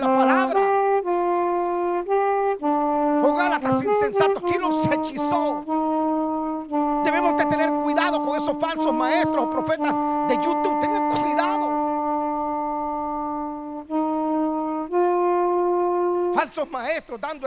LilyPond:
\new Staff \with { instrumentName = "saxophone" } { \time 4/4 \tempo 4 = 117 c'4 g'4 f'2 | g'4 d'2 c'8 gis'8 | g'8 f'8 dis'4 d'4 dis'4~ | dis'4 d'2.~ |
d'4 dis'2 d'4~ | d'1~ | d'2. dis'4~ | dis'4 f'2. | }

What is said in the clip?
la palabra. Oh Gálatas insensatos, ¿quién los hechizó? Debemos de tener cuidado con esos falsos maestros o profetas de YouTube. Tengan cuidado. Falsos maestros dando